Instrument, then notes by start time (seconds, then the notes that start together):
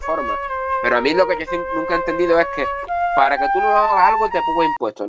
flute
0.01 C#5
0.48 C5
0.93 A#4
1.46 C5
2.38 C#5
2.87 F5
3.35 G5
3.81 A5
4.30 A#5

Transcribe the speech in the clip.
forma. Pero a mí lo que yo nunca he entendido es que para que tú no hagas algo te pongo impuestos.